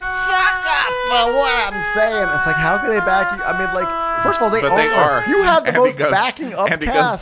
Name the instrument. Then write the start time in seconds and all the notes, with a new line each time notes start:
oboe
0.00 F#4
0.84 B4
1.24 A#4
1.71 G#4
2.10 F#4
2.94 F4
3.36 F#4
3.78 E4
4.65 A4
5.09 G#4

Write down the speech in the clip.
fuck up for what I'm saying? It's like, how can they back you? I mean, like, first of all, they, but are. they are. You have the And most backing up And cast.